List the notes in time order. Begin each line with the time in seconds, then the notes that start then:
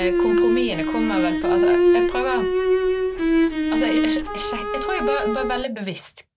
0.00 F4
0.72 D#4
1.42 F4
2.10 F#4
3.19 E4
3.51 D#4
4.25 G#4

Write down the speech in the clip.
kompromissene kommer vel på Altså, jeg prøver Altså, jeg, jeg, jeg tror jeg bare, bare veldig bevisst.